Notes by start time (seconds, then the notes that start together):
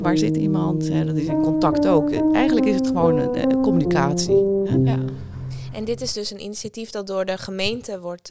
0.00 D#3
1.28 D#4
1.71 D4
2.15 D#4
2.56 C4
2.99 B3
3.41 C4
3.84 F3
4.27 G3
4.70 C3